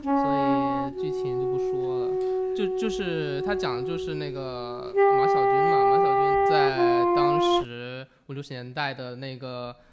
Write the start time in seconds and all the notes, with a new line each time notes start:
0.00 C#4
0.90 F#4
4.92 G4
6.72 F4